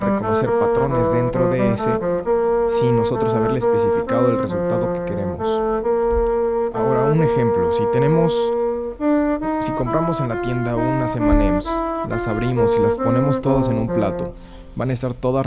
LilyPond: \new Staff \with { instrumentName = "bassoon" } { \time 4/4 \tempo 4 = 134 g8 a8 ais4 e4 f8 g8 | a8 f8 ais2 a4 | ais4 c'4 f2 | a4 ais2 a4 |
ais1 | d'4 dis'4 e'4 f'4 | dis'4 d'4 e'4 f'4 | ais4 c'4 c4 f4 | }